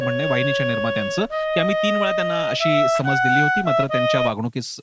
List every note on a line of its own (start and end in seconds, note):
0.00 1.28 C#5
1.29 2.59 D#5
2.59 3.02 E5
3.03 3.64 F#5
3.64 3.86 E5
3.88 4.32 D#5